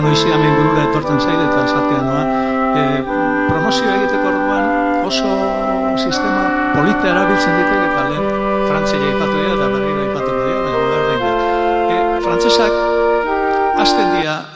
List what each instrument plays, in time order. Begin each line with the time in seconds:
0.00 bassoon A3, clarinet E4, oboe A4, flute C5
0.99 bassoon B3, clarinet D4, oboe G4, flute D5
2.00 bassoon C4, clarinet C4, flute E5
3.05 bassoon B3, clarinet D4, flute G5
3.58 clarinet C4
4.09 clarinet D4
4.55 flute F5
5.06 bassoon C4, clarinet C4, flute E5
6.08 clarinet D4, oboe F#4, flute D5
7.08 bassoon B3, oboe G4
8.13 bassoon G3, clarinet G4, oboe B4
10.16 bassoon C4, oboe C5, flute D#5
10.71 bassoon A#3
11.19 bassoon A3, clarinet F4, flute F5
12.21 bassoon A#3, oboe A#4, flute D5
13.22 bassoon D#4, clarinet G4, flute G5
13.72 bassoon D4, clarinet F4